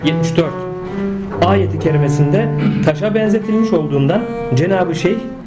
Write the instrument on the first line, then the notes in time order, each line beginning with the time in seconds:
double bass
0.00 E3
0.42 F#3
0.88 G3
1.34 G2
1.82 D3
3.23 G3
3.42 A3
4.10 A#3
4.98 C4